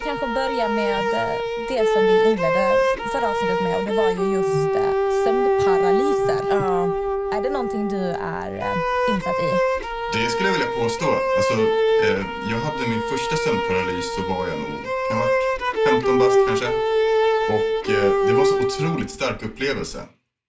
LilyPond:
\new Staff \with { instrumentName = "violin" } { \time 4/4 \tempo 4 = 101 ais'2. a'4 | c''4 ais'4. a'8 g'4~ | g'1~ | g'2~ g'8 b'4 c''8~ |
c''8 ais'2 c''4 a'8~ | a'8 ais'2.~ ais'8~ | ais'4 c''4~ c''16 b'16 a'8 g'4 | a'2 g'2 | }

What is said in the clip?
kanske börja med eh, det som vi inledde förra avsnittet med och det var ju just eh, sömnparalyser. ja. Är det någonting du är insatt i? Det skulle jag vilja påstå. Alltså, eh, jag hade min första sömnparalys så var jag nog, kan ha varit 15 bast kanske. Och eh, det var så otroligt stark upplevelse.